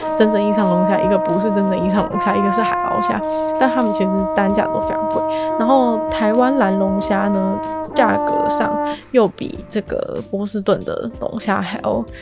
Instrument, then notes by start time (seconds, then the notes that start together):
trombone
0.00 D#4
2.11 F4
3.16 D#4
7.93 D4